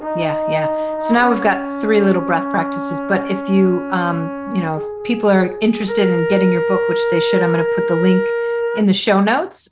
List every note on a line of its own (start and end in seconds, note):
0.00 1.18 D#4
1.21 4.73 C#4
4.73 5.88 G#4
5.88 8.82 A#4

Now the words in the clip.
Yeah, yeah. So now we've got three little breath practices. But if you, um, you know, if people are interested in getting your book, which they should, I'm going to put the link in the show notes.